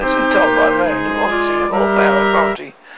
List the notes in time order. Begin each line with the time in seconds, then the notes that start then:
0.00 C4 D#4 G4 C5
0.42 A#3
0.83 G#3 G#4
1.28 F4 D5
1.70 G3 G4 A#4 E5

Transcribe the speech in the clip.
as he told by a man who obviously had more power and authority